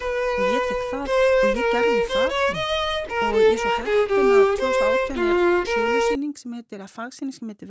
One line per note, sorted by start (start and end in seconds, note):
0.00 1.02 B4
1.06 1.55 C5
1.55 2.06 A#4
2.09 2.29 C5
2.29 2.54 C#5
2.54 3.05 D#5
3.09 3.33 A#4
3.33 3.56 A4
3.56 3.82 A#4
3.85 4.08 G#4
4.08 4.59 G4
4.59 5.10 C5
5.15 5.65 F4
5.65 6.15 A#4